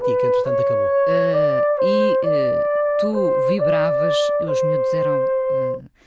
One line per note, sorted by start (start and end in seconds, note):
0.00 0.44 B4
0.44 1.34 C#5
1.34 1.78 D5
1.78 2.23 C5
2.23 3.13 D5
3.13 3.58 C5
3.58 4.47 D5
4.47 5.81 C5